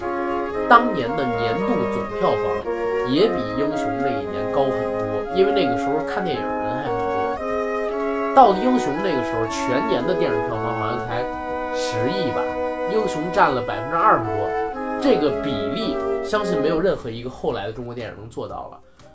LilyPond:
<<
  \new Staff \with { instrumentName = "flute" } { \time 4/4 \tempo 4 = 114 cis''4 dis''4 f''4 dis''4~ | dis''4 cis''4 dis''4 f''4 | dis''2 f''4. fis''8 | gis''4 fis''4 dis''4 e''4 |
fis''4 gis''4 a''4 gis''4 | fis''1~ | fis''2 gis''4 fis''4 | gis''8 fis''8 e''2 dis''4 | }
  \new Staff \with { instrumentName = "viola" } { \time 4/4 gis'2 cis''2 | c''4 ais'4 gis'2~ | gis'1~ | gis'4 cis''4 dis''4 cis''4 |
b'2 cis''4 gis'4 | cis''4 b'2.~ | b'2. a'4 | gis'2 g'4 gis'4 | }
  \new Staff \with { instrumentName = "horn" } { \time 4/4 f'4 dis'4 ais'2 | gis'4 f'8 fis'8 f'8 dis'4 cis'8 | c'2 cis'2 | dis'4 cis'4 gis'2 |
fis'4 e'2.~ | e'4 dis'2.~ | dis'2 e'2 | dis'4 gis4 ais4 c'4 | }
  \new Staff \with { instrumentName = "bassoon" } { \time 4/4 cis'4 c'4 ais8 gis8 g4 | gis4 ais4 c'4 cis'4 | gis2 cis'2 | c'4 ais4 c'4 cis'4 |
dis'4 e'4 cis'4 b4 | a4 b2.~ | b2 e'2 | c'4 cis'4 cis4 gis4 | }
>>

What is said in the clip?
当年的年度总票房也比英雄那一年高很多，因为那个时候看电影人还很多。到了英雄那个时候，全年的电影票房好像才十亿吧，英雄占了百分之二十多，这个比例相信没有任何一个后来的中国电影能做到了。